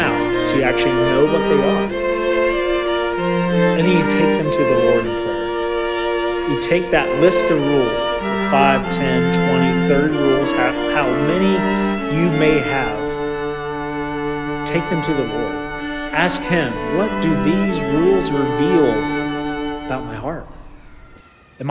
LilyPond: <<
  \new Staff \with { instrumentName = "violin" } { \time 4/4 \tempo 4 = 95 ais'8 c''8 d''4 dis''4 c''4 | d''4 c''4 ais'4 c''4 | d''2. c''4 | d''4 e''4 f''2 |
d''8 cis''8 d''8 e''2 f''8~ | f''8 fis''2.~ fis''8~ | fis''2. e''4~ | e''4 fis''2. | }
  \new Staff \with { instrumentName = "violin" } { \time 4/4 f'4 ais'2 c''4~ | c''8 ais'4 a'8 ais'4 c''4 | ais'2. c''4 | ais'2 a'2 |
f'8 e'8 f'4 ais'4 a'4~ | a'1~ | a'2 b'2 | a'1 | }
  \new Staff \with { instrumentName = "viola" } { \time 4/4 d'8 dis'8 f'4 g'4 f'4~ | f'4. dis'8 d'4 f'4~ | f'1~ | f'4 g'4 c'2 |
d'2. cis'4 | d'1~ | d'1 | cis'4 d'2. | }
  \new Staff \with { instrumentName = "cello" } { \time 4/4 ais,4 ais8 a8 g4 a4 | ais4 f4 g4 a4 | ais2. a4 | ais4 g4 f2 |
ais4. a8 g4 a4 | d1~ | d4 d'8 cis'8 b8 a8 g4 | a4 d2. | }
>>